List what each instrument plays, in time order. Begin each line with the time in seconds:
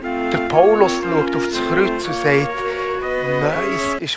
0.00 cello A3, clarinet C4, viola F4, trumpet F5
0.51 clarinet A#3, cello A#3, trumpet C#5
0.76 clarinet C4
1.01 clarinet C#4, trumpet C5
1.26 trumpet A#4
1.50 cello A3, clarinet C4, trumpet C5
2.01 cello A#3, clarinet A#3, trumpet C#5
2.48 clarinet F#4, viola A#4
2.99 cello B3, viola B4, trumpet D#5
3.50 cello C#4, clarinet G#4, viola C#5, trumpet E5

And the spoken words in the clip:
Der Paulus schaut auf das Kreuz und sagt, Neues ist